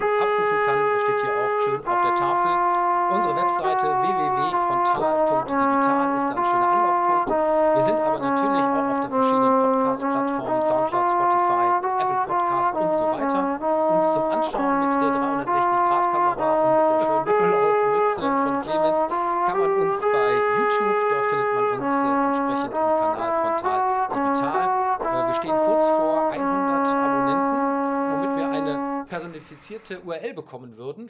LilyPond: \new Staff \with { instrumentName = "trombone" } { \time 4/4 \tempo 4 = 66 gis'2 f'2 | fis'4 f'8 dis'8 cis'4 f'4 | dis'4 cis'4 c'4 cis'8 dis'8 | f'4 fis'8 f'8 dis'8 cis'8 dis'4 |
cis'4 f'4 dis'4 gis'4 | cis'8 dis'8 f'8 g'8 gis'2 | cis'4 dis'8 e'8 fis'8 cis'8 fis'8 e'8 | dis'4 cis'2. | }